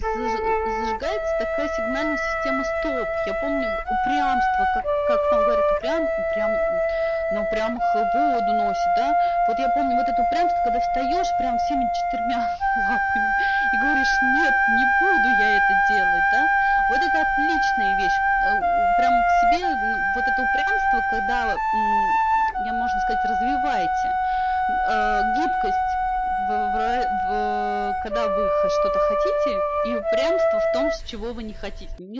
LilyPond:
\new Staff \with { instrumentName = "flute" } { \time 4/4 \tempo 4 = 62 a'4 e''2. | fis''4 d''4 e''2 | f''1~ | f''4 g''2.~ |
g''2.~ g''16 f''8.~ | f''16 g''2 a''4 fis''8.~ | fis''1~ | fis''4 d''2 e''4 | }